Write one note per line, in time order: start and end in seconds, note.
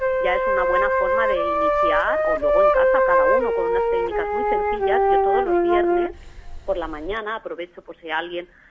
0.00 1.35 C5
1.35 2.03 D5
2.04 2.38 D#5
2.40 2.74 D5
2.74 3.40 C5
3.40 4.08 A#4
4.09 4.78 G#4
4.78 5.44 G4
5.44 6.12 F4